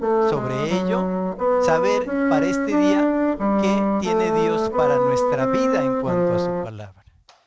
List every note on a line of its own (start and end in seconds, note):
0.00 0.33 A3
0.34 0.67 G#3
0.69 1.35 F#3
1.37 2.04 B3
2.05 2.69 C#4
2.69 3.36 D4
3.38 4.03 G3
4.03 4.70 A3
4.71 5.38 B3
5.38 6.04 C4
6.06 6.66 F3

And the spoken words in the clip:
sobre ello saber para este día qué tiene Dios para nuestra vida en cuanto a su palabra.